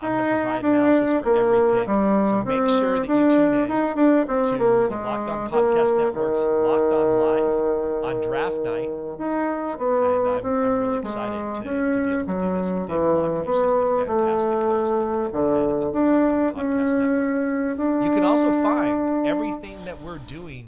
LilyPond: \new Staff \with { instrumentName = "bassoon" } { \time 4/4 \tempo 4 = 98 dis'4 d'4 ais4 g4 | c'4 d'4 dis'8 d'8 c'8 ais8 | gis4 ais4 dis2~ | dis2. dis'4 |
b4 c'4 gis4 cis'4 | fis4 e4 b4 a4~ | a4 d4 d'4 cis'4~ | cis'4 d'2. | }